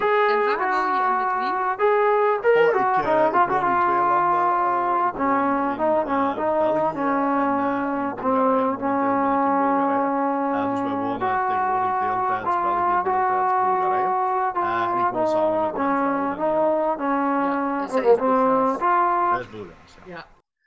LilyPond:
\new Staff \with { instrumentName = "trombone" } { \time 4/4 \tempo 4 = 99 gis'4 fis'2 gis'4 | ais'8 fis'8 dis'8 f'16 fis'16 f'2~ | f'8 cis'4 dis'8 cis'8 dis'4 cis'8~ | cis'4. c'4 cis'4.~ |
cis'2~ cis'8 fis'4.~ | fis'8 f'4 fis'2~ fis'8 | f'4 dis'4 cis'4 dis'4 | cis'4. c'16 ais16 c'4 f'4 | }